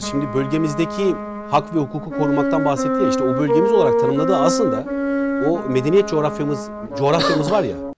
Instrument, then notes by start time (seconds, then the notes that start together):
bassoon
0.01 G#3
2.09 C#4
2.74 C4
3.46 A#3
4.13 C4
4.83 C#4
5.52 G#3
6.88 C#3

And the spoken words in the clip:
Şimdi bölgemizdeki hak ve hukuku korumaktan bahsetti ya işte o bölgemiz olarak tanımladığı aslında o medeniyet coğrafyamız coğrafyamız var ya